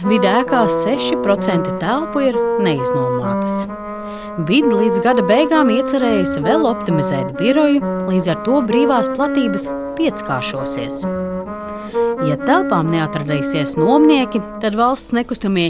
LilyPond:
\new Staff \with { instrumentName = "bassoon" } { \time 4/4 \tempo 4 = 131 b4 e4 b,4 fis4 | gis4 ais4 b4 g4 | gis2 ais4 b4 | c'4 cis'4 a8 gis8 fis4 |
cis'4 fis4 gis4 ais8 c'8 | cis'4 cis4 gis4 cis4 | fis4 gis4 ais8 c'8 cis'4 | gis4 cis'4 ais4 gis4 | }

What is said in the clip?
vidē ēkā 6% telpu ir neiznomātas. Vidi līdz gada beigām iecerējis vēl optimizēt biroju, līdz ar to brīvās platības pieckāršosies. Ja telpām neatradīsies nomnieki, tad valsts nekustamie